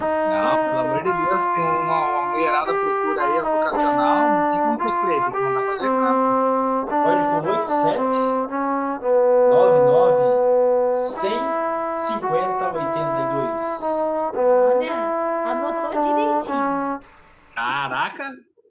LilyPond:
\new Staff \with { instrumentName = "trombone" } { \time 4/4 \tempo 4 = 113 dis'2 f'2~ | f'4 g'4 f'8 dis'8 d'4~ | d'4 f'4 g'4 c'4~ | c'4 d'4 e'8 d'8 c'4 |
cis'4 b2.~ | b4 e'2 fis'4 | e'2 dis'4 b4 | e'2 d'4 cis'4 | }